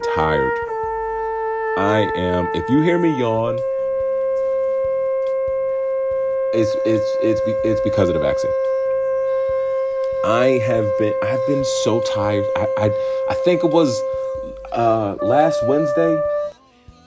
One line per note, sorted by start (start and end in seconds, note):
0.00 0.67 A#4
0.67 3.43 A4
3.44 15.16 C5
15.17 16.52 D5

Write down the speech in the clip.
tired. I am. If you hear me yawn, it's it's it's it's because of the vaccine. I have been I've been so tired. I I, I think it was uh, last Wednesday.